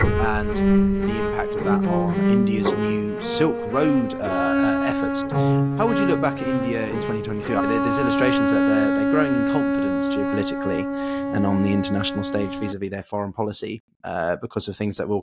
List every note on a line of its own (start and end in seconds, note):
0.02 0.53 G#3
0.53 1.06 G3
1.06 1.59 G#3
1.62 1.84 G3
1.84 2.11 F3
2.12 2.65 G3
2.68 3.21 G#3
3.21 3.71 A#3
3.71 4.25 C4
4.26 5.32 C#4
5.32 5.85 C#3
5.85 6.37 C#4
6.37 6.90 C4
6.93 7.46 G#3
7.47 12.72 C#4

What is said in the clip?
and the impact of that on India's new Silk Road uh, uh, efforts. How would you look back at India in 2023? There's illustrations that they're they're growing in confidence geopolitically and on the international stage vis-a-vis their foreign policy uh, because of things that we'll